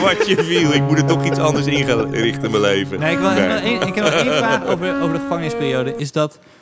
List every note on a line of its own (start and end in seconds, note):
0.00 0.60 G#3
0.61 3.01 C#3
3.01 3.61 C#4
3.63 4.19 F#3
4.19 4.79 C4
4.79 5.39 C#4
5.40 6.00 A#3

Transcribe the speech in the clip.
kwartje viel. Ik moet er toch iets anders inrichten in mijn leven. Nee, ik, wil, ik, Nee. wil één- ik heb nog één vraag over, over de gevangenisperiode. Is dat